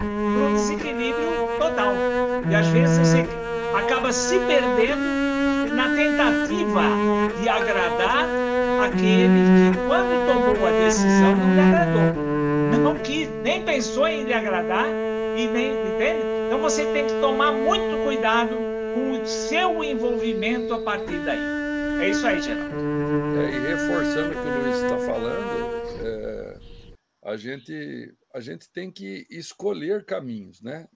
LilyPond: \new Staff \with { instrumentName = "cello" } { \time 4/4 \tempo 4 = 74 gis4 ais4 b4 e4 | ais4 b4 cis'4 d'4 | gis4 ais4 b4 fis4 | b4 a8 g8 fis8 e8 d4 |
a1~ | a1~ | a2 d'2 | d4 d'4 b4 ais4 | }